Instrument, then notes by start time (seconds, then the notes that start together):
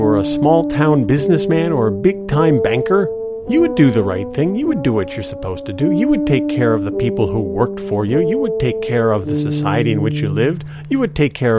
tuba
0.00 D4
1.16 G3
2.30 A3
3.47 B3
4.66 C#4
5.78 D4
6.91 G3
8.10 A3
9.23 D3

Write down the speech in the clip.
were a small town businessman or a big time banker, you would do the right thing. You would do what you're supposed to do. You would take care of the people who worked for you. You would take care of the society in which you lived. You would take care